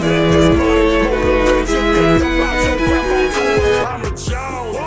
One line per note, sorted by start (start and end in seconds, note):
0.00 0.55 E3
0.00 1.11 E4
0.00 0.58 G#4
0.00 0.57 D5
0.55 1.65 A3
0.55 1.11 A4
0.55 1.10 C#5
1.10 1.66 D#4
1.10 1.65 F#4
1.10 1.65 B4
1.65 1.96 G#3
1.65 2.49 E4
1.65 2.21 G#4
1.65 2.21 E5
1.96 2.21 E3
2.21 2.76 B3
2.21 3.32 B4
2.21 2.76 F#5
2.50 2.77 D#4
2.77 3.03 E4
2.77 3.04 E4
2.77 3.85 G#5
3.03 3.31 D#4
3.03 3.31 F#4
3.31 3.60 C#4
3.31 3.85 G#4
3.31 3.60 E5
3.60 3.85 B3
3.60 3.85 D#5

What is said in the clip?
Let this money motivate you. Think about your grandma tumors. I'm a Jones.